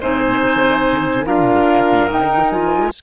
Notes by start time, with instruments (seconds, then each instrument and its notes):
0.00 bassoon C4, clarinet D#4, oboe C5, flute G#5
1.26 bassoon D4, clarinet F4, oboe A#4, flute F5
2.08 clarinet D#4, bassoon D#4, flute G5
2.49 clarinet F4, flute G#5